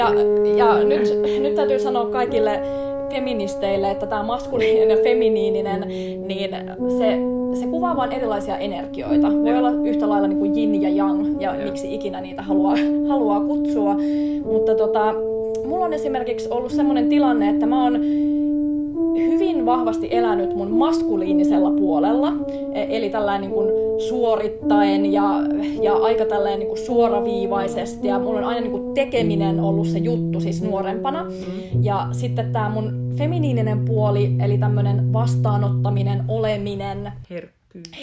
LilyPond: \new Staff \with { instrumentName = "tuba" } { \time 4/4 \tempo 4 = 53 gis2 cis'2 | a4 fis4 b4 cis'4 | d'2 cis'4 d'4~ | d'8. a2 d'4~ d'16~ |
d'8. e'4 f'8 e'8 d'4 cis'16~ | cis'8. a4 d'4 a4 ais16~ | ais8. b4 e4~ e16 fis4 | b,1 | }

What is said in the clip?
Ja, ja nyt, nyt täytyy sanoa kaikille feministeille, että tämä maskuliininen ja feminiininen, niin se, se kuvaa vain erilaisia energioita. Voi Joo. olla yhtä lailla niin kuin yin ja yang, ja Joo. miksi ikinä niitä haluaa, haluaa kutsua. Mutta tota, mulla on esimerkiksi ollut sellainen tilanne, että mä oon hyvin vahvasti elänyt mun maskuliinisella puolella, e- eli tällainen niin kuin suorittaen ja, ja aika tällainen niin kuin suoraviivaisesti, ja mulla on aina niin kuin tekeminen ollut se juttu siis nuorempana. Mm. Ja sitten tämä mun feminiininen puoli, eli tämmöinen vastaanottaminen, oleminen, Herkkyys.